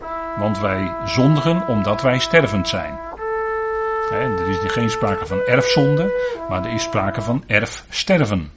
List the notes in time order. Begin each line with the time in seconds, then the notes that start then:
0.00 E4
3.17 A4
5.29 B4
6.34 E4